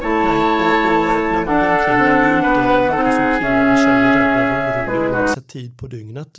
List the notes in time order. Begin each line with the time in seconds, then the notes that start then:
0.00 A3 E4 C#5 A5
1.45 D4 A4 F#5
1.97 C4
2.42 B3 B4
2.91 C4 D#4 A4
3.04 G#4
3.40 C#4 E5
4.86 G#3 E4 B4
5.12 D#4 F#4